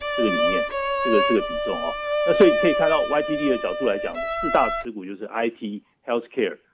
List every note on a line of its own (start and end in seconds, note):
0.00 0.69 D5
0.71 1.38 C#5
1.38 4.14 D5
4.14 4.83 E5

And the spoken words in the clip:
这个里面，这个这个比重哦。那所以可以看到 YTD 的角度来讲，四大持股就是 IT、healthcare、